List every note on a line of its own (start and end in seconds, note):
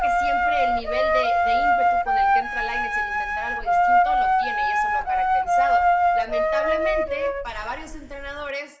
0.00 0.81 F5
0.84 1.23 D#5
1.23 2.03 F5
2.05 2.41 G5
2.41 3.62 G#5
3.65 4.03 F5
4.03 4.42 F#5
4.42 5.02 G#5
5.04 5.44 F#5
5.45 6.25 F5
6.28 7.06 D#5
7.06 7.47 C#5